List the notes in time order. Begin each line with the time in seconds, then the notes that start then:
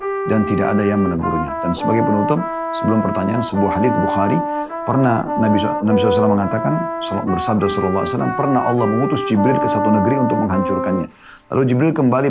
0.00 G4
1.22 F4
1.47 E4
1.79 D4
2.36 E4
3.53 D4
4.68 E4
5.25 D4
5.86 B3
6.39 E4
7.27 F#4
7.59 G4
8.18 F#4
8.77 G4
9.35 D4
10.49 C4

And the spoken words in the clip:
dan tidak ada yang menegurnya. Dan sebagai penutup, sebelum pertanyaan sebuah hadis Bukhari Pernah Nabi, Nabi SAW mengatakan, bersabda SAW, pernah Allah mengutus Jibril ke satu negeri untuk menghancurkannya. Lalu Jibril kembali